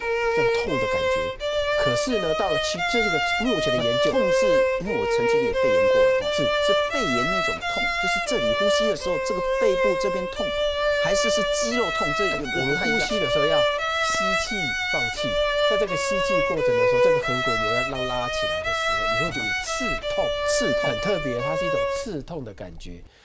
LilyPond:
\new Staff \with { instrumentName = "violin" } { \time 4/4 \tempo 4 = 87 ais'4 c''4 d''4 dis''4 | f''4 dis''8 d''8 c''4 ais'4 | c''4 d''4 e''4 f''4 | d''4 c''2 d''4~ |
d''4 e''4 fis''4 d''4 | e''4 fis''4 d''4 cis''4 | b'4 e''4 dis''4 e''4 | fis''8 e''8 d''2 cis''4 | }